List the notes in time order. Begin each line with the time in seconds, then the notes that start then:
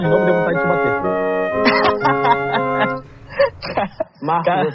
0.00 G#3 D#4 C5 F#5
0.49 C#4 G#4 F5
1.00 F#3 A#4 D#5
1.50 G#3 C4 G#4
1.99 C#3 C#4 F5
2.52 C4